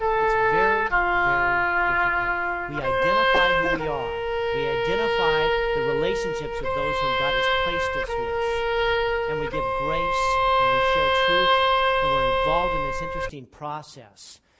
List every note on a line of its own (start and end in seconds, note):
0.00 0.90 A4
0.90 2.81 F4
2.83 3.78 C5
3.78 6.63 A#4
6.63 8.06 C5
8.07 9.50 A#4
9.52 13.29 C5